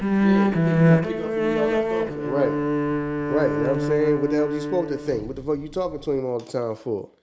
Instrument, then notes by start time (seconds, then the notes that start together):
cello
0.00 G3
0.54 E3
1.03 A3
2.08 D3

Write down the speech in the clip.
Yeah, you think he gonna pick up from where y'all left off at? Right. Right. You know what I'm saying? What the hell was he supposed to think? What the fuck you talking to him all the time for?